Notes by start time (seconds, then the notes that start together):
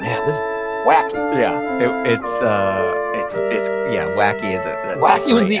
0.00 C#4 E4 A4 A5
1.12 D4 F5
1.64 C4 E4
2.21 A#3 F4 D5
2.75 A3
3.32 G3 A#4 E5
4.39 A3 A4 C#5
4.95 G4